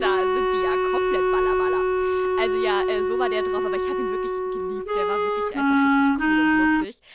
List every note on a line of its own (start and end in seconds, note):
0.00 4.86 F#4
4.86 5.51 G#4
5.54 6.18 C#4
6.18 6.83 D#4